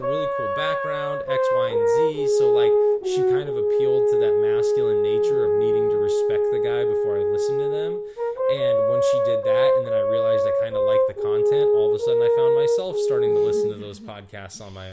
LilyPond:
\new Staff \with { instrumentName = "horn" } { \time 4/4 \tempo 4 = 140 cis''2. c''4 | ais'4 gis'2 fis'4 | gis'1~ | gis'1~ |
gis'2. ais'8 c''8 | cis''2 c''4 cis''4~ | cis''4 c''4 gis'2 | ais'2 gis'2 | }